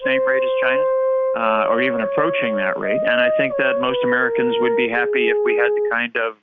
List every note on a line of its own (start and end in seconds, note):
0.00 1.39 C5
1.39 2.79 C#5
2.81 3.49 D#5
3.49 3.84 C#5
3.85 4.20 B4
4.20 4.89 A#4
4.92 5.94 G#4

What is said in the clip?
same rate as China's, uh, or even approaching that rate. And I think that most Americans would be happy if we had the kind of